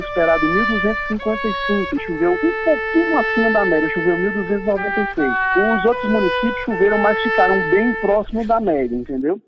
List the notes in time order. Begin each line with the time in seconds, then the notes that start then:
0.00 D5
1.18 C#5
1.95 A4
4.75 G4
5.17 F#4
5.90 B4
6.69 A4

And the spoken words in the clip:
esperado 1.255, choveu um pouquinho acima da média, choveu 1.296. Os outros municípios choveram, mas ficaram bem próximo da média, entendeu?